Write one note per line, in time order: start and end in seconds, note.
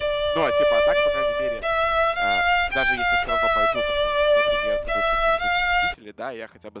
0.00 1.61 D5
1.62 2.15 E5
2.15 2.69 F5
2.71 2.97 G5
2.97 3.24 F5
3.28 3.74 E5
3.74 4.82 D5
4.88 5.39 E5
5.39 5.93 F5